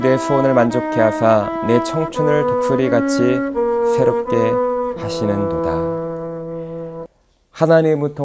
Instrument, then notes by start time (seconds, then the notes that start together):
bassoon
0.00 E4
0.68 D#4
1.40 E4
2.13 B3
2.80 C#4
3.54 A#3
4.24 B3
4.95 E3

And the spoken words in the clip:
내 소원을 만족해 하사 내 청춘을 독수리같이 새롭게 하시는도다. 하나님부터